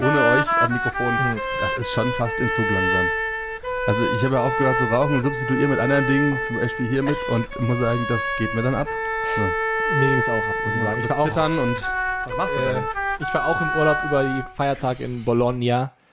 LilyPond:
\new Staff \with { instrumentName = "oboe" } { \time 4/4 \tempo 4 = 132 d'4 e'8 fis'8 g'4 c''4 | b'4 a'2. | b'4. a'4. b'8 a'8~ | a'2.~ a'8 b'8~ |
b'8 cis''2. a'8~ | a'1~ | a'4 b'4 fis'4 b'4 | a'8 g'8 fis'2. | }